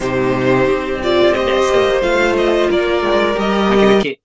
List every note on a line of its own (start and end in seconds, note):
0.00 0.66 C3
0.00 1.01 D#4
0.00 1.35 G4
0.00 1.02 C5
0.66 1.67 C4
1.02 1.34 F4
1.02 1.34 D5
1.34 2.01 G4
1.34 2.70 C5
1.34 2.01 D#5
1.69 2.01 A#3
2.01 2.69 A3
2.01 3.34 F4
2.01 2.36 F5
2.36 2.70 D#5
2.70 3.01 A#3
2.70 4.03 A#4
2.70 3.39 D5
3.01 3.34 G#3
3.34 4.03 G3
3.34 4.01 G4
3.34 4.03 D#5